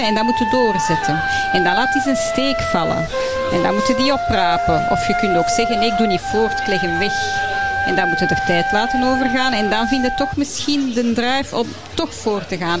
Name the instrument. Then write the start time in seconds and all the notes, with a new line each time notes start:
flute
0.00 A5
1.02 G5
2.04 E5
3.11 C5
4.12 F5
6.21 G5